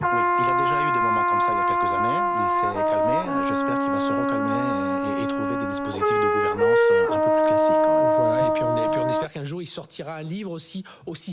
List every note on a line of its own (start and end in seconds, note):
0.02 2.74 F4
2.74 3.24 D#4
3.24 5.97 C#4
6.00 6.55 G#4
6.57 7.08 A#4
7.08 9.26 D#4